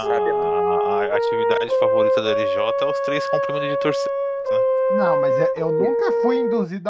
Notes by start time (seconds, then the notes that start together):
0.03 G#4
1.11 A#4
1.68 C5
2.23 C#5
4.45 C5
5.57 A#4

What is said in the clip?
sabe? É muito- A, a atividade favorita do LJ é os três comprimidos de torcida. Não, mas eu- eu nunca fui induzido